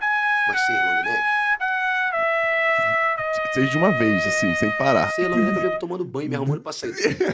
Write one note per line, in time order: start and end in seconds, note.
0.00 0.53 G#5
0.53 1.03 F#5
1.03 1.56 G#5
1.60 2.12 F#5
2.12 3.16 E5
3.16 5.82 D#5